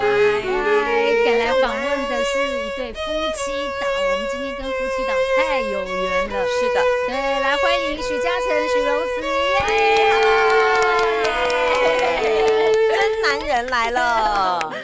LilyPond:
\new Staff \with { instrumentName = "violin" } { \time 4/4 \tempo 4 = 143 gis'4 fis'8 gis'8 ais'4. c''8 | cis''2. dis''4 | cis''2. c''4~ | c''2 cis''4 b'4~ |
b'4 cis''2 b'4~ | b'2 cis''4 a'4~ | a'2. b'4~ | b'4 a'2. | }